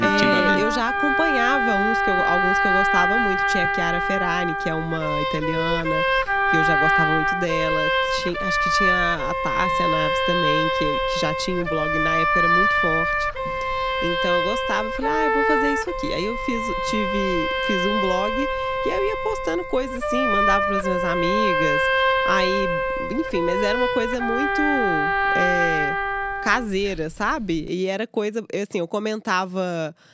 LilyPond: \new Staff \with { instrumentName = "oboe" } { \time 4/4 \tempo 4 = 72 d'4 g'2.~ | g'2 c''8 b'8 c''8 g'8~ | g'4 c''4 d''4 c''4~ | c''2 d''2 |
c''2 a'4 c''4~ | c''1 | d''4 c''2. | b'4 g'2. | }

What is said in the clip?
Que tinha pra é, ver. Eu já acompanhava uns que eu- alguns que eu gostava muito. Tinha a Chiara Ferrari, que é uma italiana, que eu já gostava muito dela. Tinha- acho que tinha a Tássia Naves também, que, que já tinha um blog, na época era muito forte. Então eu gostava, falei, ah, eu vou fazer isso aqui. Aí eu fiz, tive, fiz um blog e eu ia postando coisas assim, mandava para as minhas amigas. Aí, enfim, mas era uma coisa muito é, caseira, sabe? E era coisa, assim, eu comentava